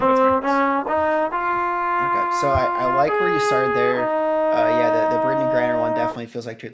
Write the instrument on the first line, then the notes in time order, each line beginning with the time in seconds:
trombone
0.00 C4
0.41 C#4
0.88 D#4
1.31 F4
3.07 G#4
3.96 D#4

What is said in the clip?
That's my guess. Okay, so I, I like where you started there uh, yeah, the the Brittney Griner one definitely feels like truth.